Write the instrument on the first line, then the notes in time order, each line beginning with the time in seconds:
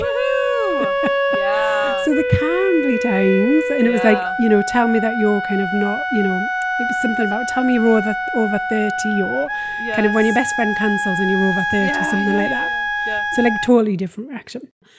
clarinet
0.00 C#5
2.10 B4
4.22 F#5
9.46 G#5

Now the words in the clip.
Woohoo! yeah So there can be times, and it was like, you know, tell me that you're kind of not, you know, it was something about tell me you're over over thirty, or kind of when your best friend cancels and you're over thirty, Yeah, something yeah, like that. yeah, yeah. So like totally different reaction.